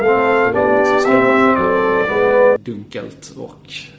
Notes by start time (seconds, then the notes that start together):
0.00 A3 C4 A4 F5
0.52 B3 D4 G4 D5
1.04 C4 E5
1.55 F#3 A4 D5
2.07 G#3 B3 B4